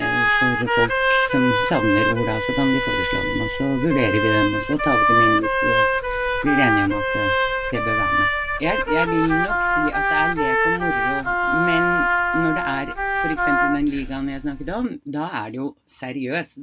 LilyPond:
\new Staff \with { instrumentName = "oboe" } { \time 4/4 \tempo 4 = 139 gis'4. ais'8 c''4 b'4 | c''4 b'2.~ | b'4 c''2 d''4~ | d''8 c''4. b'4 g'4 |
c''2 d''2 | c''8 ais'8 a'8 g'8 f'4 g'4 | a'4 g'4 f'2~ | f'2 g'4 f'4 | }